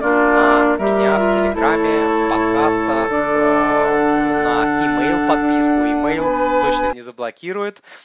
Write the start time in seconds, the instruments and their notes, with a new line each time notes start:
0.00 bassoon A#3, clarinet D4, oboe F4, flute D5
0.78 bassoon G3, clarinet G4, oboe A#4, flute E5
1.17 clarinet F4
1.52 bassoon A3, clarinet E4, oboe A4, flute C#5
2.30 bassoon A2
3.09 bassoon D3, clarinet D4, flute D5
3.84 flute F#5
5.39 bassoon D4
6.15 bassoon B3, oboe B4, flute G#5